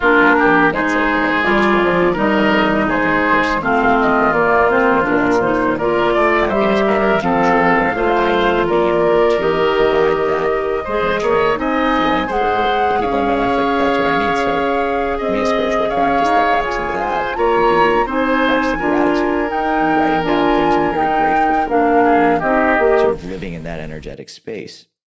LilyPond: <<
  \new Staff \with { instrumentName = "flute" } { \time 4/4 \tempo 4 = 83 ais'4 c''4 d''4 dis''4 | c''4 f''8 dis''8 d''8 c''8 ais'8 c''8 | d''4 e''4 f''2 | d''4 dis''2. |
gis''4 fis''4 f''2~ | f''4 dis''4 f''4 gis''4 | ais''4 gis''2 g''4 | gis''4 g''4 f''4 dis''4 | }
  \new Staff \with { instrumentName = "oboe" } { \time 4/4 f'8 g'8 gis'2 ais'4 | gis'4 f'2. | ais'8 d''8 c''8 ais'8 a'4 c''4 | ais'2. c''8 cis''8 |
dis''4 c''4 cis''2~ | cis''4 dis''4 cis''4. c''8 | cis''4 c''4 ais'2~ | ais'2~ ais'8 gis'8 g'4 | }
  \new Staff \with { instrumentName = "clarinet" } { \time 4/4 d'4 dis'4 f'4 dis'4~ | dis'4 c'4 ais8 c'8 d'8 dis'8 | f'4 g'4 c'4 f'4~ | f'4 g'2 gis'4 |
dis'4 gis'2.~ | gis'1 | f'4 dis'4 f'4 dis'4 | f'4 dis'4 d'4 dis'8 g'8 | }
  \new Staff \with { instrumentName = "bassoon" } { \time 4/4 ais4 gis4 g8 f8 g4 | gis4 a4 ais4 ais,4 | ais8 a8 g4 f4 a4 | ais4 dis2 gis8 ais8 |
c'4 gis4 cis'2~ | cis'4 c'4 cis'8 dis'8 f'4 | ais4 c'4 d'4 dis'4 | d'4 dis'4 ais4 c'8 ais8 | }
>>